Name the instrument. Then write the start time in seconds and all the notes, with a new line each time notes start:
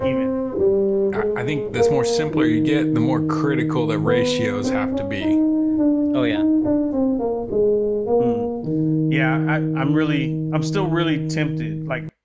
tuba
0.00 C4
0.58 G3
1.14 G#3
1.76 A#3
2.30 D#3
4.05 B3
4.63 C4
4.92 C#4
5.20 D#4
5.77 D4
6.34 D#4
6.65 D4
6.92 C4
7.19 A#3
7.51 G#3
8.06 A#3
8.63 D#3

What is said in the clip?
Even I- I think the more simpler you get, the more critical the ratios have to be. Oh yeah. hmm. yeah, I, I'm really, I'm still really tempted. Like,